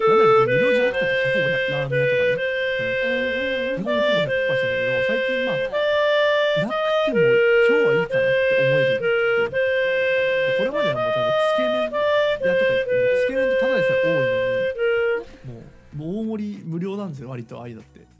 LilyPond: \new Staff \with { instrumentName = "clarinet" } { \time 4/4 \tempo 4 = 126 a'4 b'4 c''2 | b'4 c''2. | d''4 c''2. | d''2 dis''4 ais'4~ |
ais'4 c''2 ais'4 | c''2~ c''8 d''8 dis''4~ | dis''4 d''4 c''4 b'4 | c''2. ais'4 | }